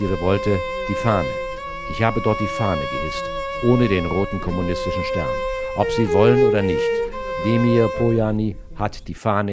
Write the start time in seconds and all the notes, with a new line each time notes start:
0.00 C5
1.57 C#5
4.49 C5
5.80 A#4
6.05 G#4
6.57 A#4
7.11 C5